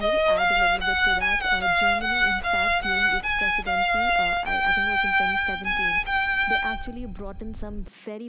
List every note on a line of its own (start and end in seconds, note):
0.00 0.37 D#5
0.37 0.78 F5
0.81 1.21 F#5
1.21 1.41 G#5
1.41 1.61 F#5
1.61 2.00 F5
2.00 2.41 F#5
2.43 2.82 F5
2.82 3.22 F#5
3.22 3.63 G#5
3.66 4.45 F5
4.45 5.64 G5
5.64 6.04 G#5
6.06 6.87 G5